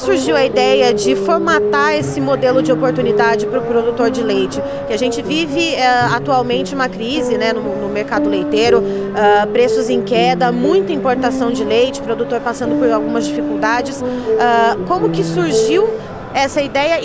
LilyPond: \new Staff \with { instrumentName = "tuba" } { \time 4/4 \tempo 4 = 120 c'8 ais8 gis4 g4 gis4 | cis4 dis4 gis4 ais4 | c'4 cis'4 ais8 fis8 cis'4 | cis4 fis4~ fis16 b4 cis'8.~ |
cis'16 d'4 g4 gis4 a8 g16~ | g16 f4 g4 c'4 cis'8.~ | cis'4~ cis'16 d'2~ d'16 cis'8 | b8 a8 gis8 fis8 e4 a4 | }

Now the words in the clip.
surgiu a ideia de formatar esse modelo de oportunidade para o produtor de leite? Que a gente vive é, atualmente uma crise né, no, no mercado leiteiro, uh, preços em queda, muita importação de leite, produtor passando por algumas dificuldades. Uh, como que surgiu essa ideia